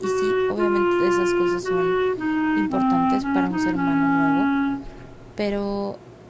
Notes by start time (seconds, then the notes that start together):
0.00 F#4
0.56 F4
1.62 F#4
2.16 D#4
2.68 C4
3.21 C#4
3.50 D#4
3.74 C#4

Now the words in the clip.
Y sí, obviamente esas cosas son importantes para un ser humano nuevo, pero